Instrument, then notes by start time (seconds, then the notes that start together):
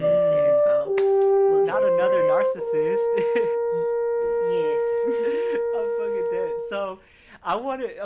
horn
0.00 D5
0.85 G4
1.70 C5
2.58 A#4